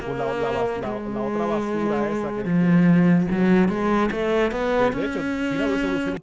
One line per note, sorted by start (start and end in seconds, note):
0.00 0.82 A#3
0.84 2.44 G#3
2.44 3.27 F3
3.31 3.68 F#3
3.68 4.09 G#3
4.11 4.51 A3
4.51 4.92 B3
4.92 6.16 C#4